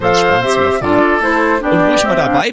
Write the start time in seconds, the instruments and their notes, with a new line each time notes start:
0.00 bassoon F3, clarinet A4, oboe C5, flute F5
0.40 bassoon C4, clarinet G4, flute E5
0.81 bassoon D4, clarinet F4, oboe A4, flute D5
1.20 bassoon A3, clarinet E4, flute C5
1.59 bassoon B3, clarinet D4, oboe G4, flute D5
2.02 bassoon C4, clarinet C4, flute E5
2.23 clarinet D4, flute F5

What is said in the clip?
ganz spannend zu erfahren. Und wo ich schon mal dabei